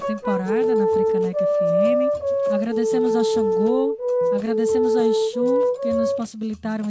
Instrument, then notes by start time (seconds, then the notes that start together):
horn
0.00 C#5
0.22 B4
0.45 A4
1.33 D5
2.20 C#5
2.68 A4
3.98 B4
4.44 A4
5.33 B4
5.76 C#5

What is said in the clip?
temporada na Frecanec FM. Agradecemos a Xangô, agradecemos a Exu que nos possibilitaram